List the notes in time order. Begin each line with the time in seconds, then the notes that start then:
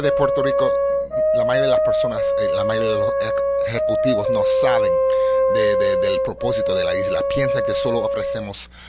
0.00 C#5
1.10 D#5
2.14 C#5
3.73 D#5
4.24 C5
6.37 C#5